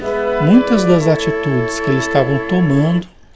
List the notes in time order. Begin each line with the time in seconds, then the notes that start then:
0.00 G#3 B3 B4 E5
0.51 E4 D5
0.99 A3 A4 C#5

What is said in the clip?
muitas das atitudes que eles estavam tomando